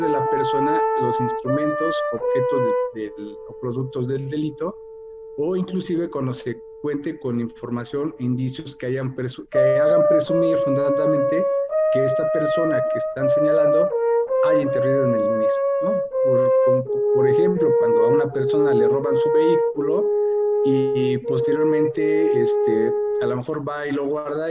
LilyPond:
\new Staff \with { instrumentName = "horn" } { \time 4/4 \tempo 4 = 82 a'2 d''4 b'4 | a'1~ | a'1~ | a'4 d''4 cis''2 |
dis''2 d''4 ais'8 c''8 | cis''2 c''4 gis'4 | ais'4 gis'4 ais'4 gis'4~ | gis'4 ais'4 gis'2 | }